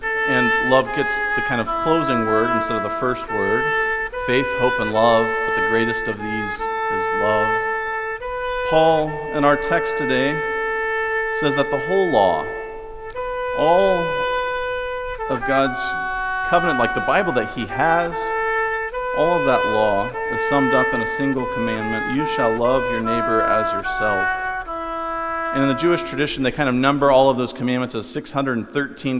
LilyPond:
\new Staff \with { instrumentName = "oboe" } { \time 4/4 \tempo 4 = 73 a'4 gis'4 e'2 | a'4 b'4 a'4. gis'8 | a'2 b'4 a'4~ | a'1 |
b'2~ b'8 a'16 g'16 fis'4~ | fis'4. g'8 a'4 b'4~ | b'8 a'4. b'8 gis'8 a'8 b'8 | e'4 fis'4 e'2 | }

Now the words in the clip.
and love gets the kind of closing word instead of the first word faith, hope, and love, but the greatest of these is love. Paul, in our text today, says that the whole law, all of God's covenant, like the Bible that He has, all of that law is summed up in a single commandment you shall love your neighbor as yourself. And in the Jewish tradition, they kind of number all of those commandments as 613